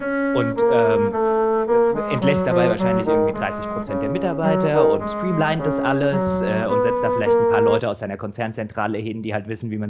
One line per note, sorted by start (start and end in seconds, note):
0.00 0.55 C#4
0.56 1.11 A#3
1.12 1.67 A3
1.67 1.93 A#3
1.93 2.20 G#3
2.20 2.48 F#3
2.48 2.76 F3
2.78 3.05 F#3
3.05 3.32 D#3
3.32 3.86 G#3
3.86 4.41 C#3
4.42 4.70 F#3
4.72 4.98 D#3
4.98 5.54 G#3
5.57 6.11 C#3
6.11 6.67 F#3
6.67 7.22 B3
7.24 7.80 A#3